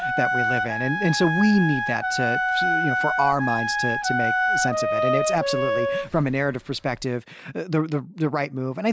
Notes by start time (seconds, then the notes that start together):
0.00 F#5
0.67 G#5
2.00 F#5
3.38 G#5
4.03 F#5
4.69 D#5
5.39 C#5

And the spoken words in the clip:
that we live in, and and so we need that to you know for our minds to to make sense of it. And it's absolutely from a narrative perspective uh, the the, the right move, and I